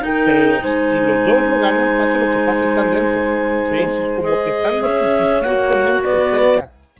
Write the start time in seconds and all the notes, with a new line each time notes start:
0.00 D#4 A#4 G5
0.61 G#3 C5 G#5
4.22 G#4 D#5
4.82 C#4 C#5 E5
5.41 A#3 F#4 F#5
6.03 B3 B4 D5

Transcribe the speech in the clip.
pero si los dos lo ganan, pase lo que pase, están dentro. Entonces, como que están lo suficientemente cerca